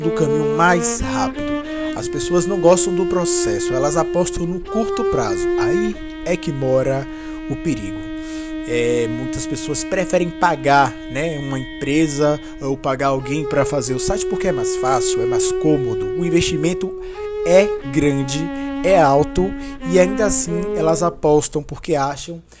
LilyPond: \new Staff \with { instrumentName = "viola" } { \time 4/4 \tempo 4 = 91 a4 ais8 c'8 d'8 dis'8 f'4~ | f'2. g'4 | f'4 dis'2.~ | dis'1~ |
dis'1 | gis'4 fis'2.~ | fis'2 gis'4 cis'4~ | cis'2 c'4 gis4 | }